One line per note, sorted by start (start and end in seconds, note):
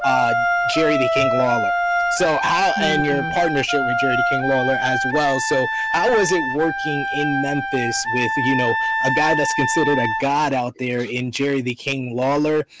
0.00 0.73 F5
0.73 1.45 E5
1.45 2.18 F5
2.18 3.64 G5
3.67 4.40 F5
4.40 5.11 G5
5.11 6.57 A5
6.58 8.04 G5
8.04 10.22 A5